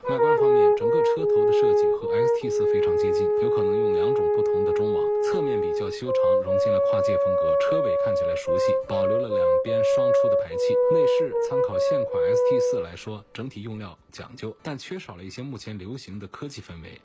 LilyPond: \new Staff \with { instrumentName = "horn" } { \time 4/4 \tempo 4 = 149 b'8 ais'8 gis'4 ais'4 gis'4~ | gis'4 ais'4 gis'2~ | gis'1~ | gis'2. c''4 |
cis''1~ | cis''4 c''4 cis''4 c''4 | cis''2 b'2 | ais'8 b'8 cis''4 b'2 | }